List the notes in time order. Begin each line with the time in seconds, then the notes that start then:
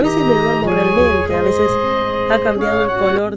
0.00 D#3 G4 D#5 A#5
0.62 F3 G#4 C#5 G#5
0.98 F#3
1.27 G#3 C5 D#5
2.55 C#4 C#5 F5
2.87 F#4 F#5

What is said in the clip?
veces me duermo realmente, a veces ha cambiado el color